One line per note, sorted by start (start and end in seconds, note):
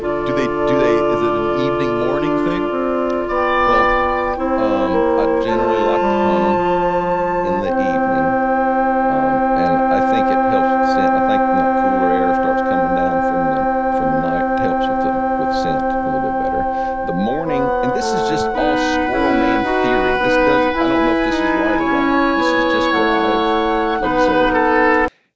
0.00 2.18 D3
0.00 4.36 F4
0.00 3.27 A4
0.00 3.28 D5
2.18 2.70 D4
2.70 3.25 C4
3.27 4.37 B3
3.27 4.37 D5
3.27 5.45 G5
4.36 4.91 C4
4.36 5.45 E4
4.36 18.54 C5
4.91 5.46 A#3
5.45 6.00 A3
5.45 7.61 F4
5.45 7.63 A5
6.00 6.55 G3
6.55 7.64 F3
7.61 17.43 C4
7.61 18.52 E4
7.61 17.46 G5
17.43 17.97 B3
17.43 20.73 F#5
17.99 18.52 A3
18.52 19.07 B3
18.52 19.08 D#4
18.52 21.79 B4
19.10 19.62 C#4
19.10 19.64 E4
19.62 20.17 D#4
19.62 20.18 F#4
20.17 20.72 B3
20.17 20.73 D#4
20.73 23.99 E4
20.73 21.28 E4
20.73 22.91 G#5
21.28 21.83 D#4
21.79 22.37 C#4
21.79 23.97 C#5
22.37 22.92 B3
22.91 24.01 A3
22.91 25.08 F#5
23.99 25.08 B3
23.99 25.08 D#4
23.99 24.53 B4
24.53 25.07 A4